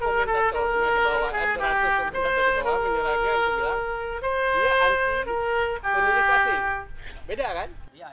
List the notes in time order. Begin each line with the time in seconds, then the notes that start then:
0.00 A#4
0.26 A4
0.54 A#4
1.32 G#4
1.58 G4
2.13 C5
2.64 A#4
4.22 C5
5.25 A#4
5.83 G4